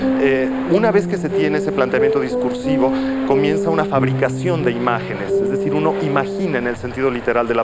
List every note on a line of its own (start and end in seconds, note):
0.00 0.66 C4
0.66 1.29 F3
1.29 1.95 G3
1.95 2.28 A3
2.29 2.62 B3
2.63 3.28 C4
3.28 3.94 G3
3.94 4.59 C3
4.59 5.25 F#3
5.26 6.58 G3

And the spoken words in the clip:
Eh, una vez que se tiene ese planteamiento discursivo, comienza una fabricación de imágenes, es decir, uno imagina en el sentido literal de la